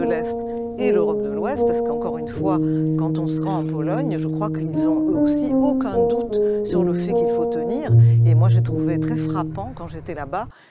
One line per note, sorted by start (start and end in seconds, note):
0.00 0.78 A#3
0.78 1.55 G#3
1.55 2.34 A#3
2.36 4.73 D#3
4.73 5.12 D#4
5.14 5.48 D4
5.48 5.87 C4
5.93 6.28 A#3
6.28 6.68 G#3
6.71 7.08 F3
7.08 7.87 A#3
7.88 8.67 A#2
8.68 9.47 D#3